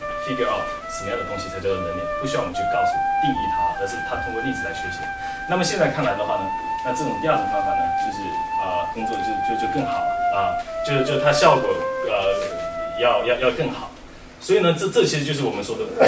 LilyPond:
\new Staff \with { instrumentName = "flute" } { \time 4/4 \tempo 4 = 144 d''2 e''2 | d''2 f''4 g''4 | a''4 g''2.~ | g''2~ g''8 a''4.~ |
a''4. g''2 a''8~ | a''4. g''2 f''8~ | f''4. e''4 d''4 c''8~ | c''4 d''4 e''2 | }